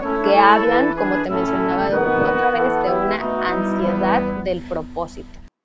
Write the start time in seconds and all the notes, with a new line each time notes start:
0.00 A3 C#4 E4 C#5
0.19 D4
0.32 E4 A4
0.63 E3 B4
0.95 D4 G#4
1.26 A2 C#4 E4 A4
1.90 D#3 B3 F#4 B4
2.54 E3 A4
2.85 E4 G4
3.17 B2 A3 D#4 F#4
3.48 G3 E4
3.82 E2 B3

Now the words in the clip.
que hablan, como te mencionaba la otra vez, de una ansiedad del propósito.